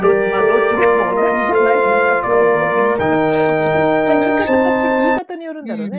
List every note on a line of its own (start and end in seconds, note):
0.00 0.38 G3
0.00 0.74 G4
0.00 1.51 A#4
0.00 1.13 D5
0.38 0.75 A3
0.76 1.49 A#3
0.76 2.98 F4
1.16 1.53 D#5
1.49 2.23 A3
1.49 2.24 C5
1.49 2.22 F5
2.22 2.98 A#3
2.22 4.46 A#4
2.22 2.96 D5
2.98 3.73 D#3
2.98 5.19 D#4
2.98 4.46 G5
3.74 4.06 D#4
4.06 4.43 D4
4.46 5.19 C4
4.46 5.19 C5
4.46 5.19 A5